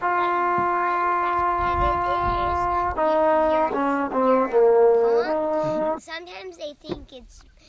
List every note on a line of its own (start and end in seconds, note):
0.01 2.96 F4
2.96 3.71 D#4
3.73 4.10 C#4
4.12 4.49 C4
4.49 5.24 A#3
5.24 5.98 D#4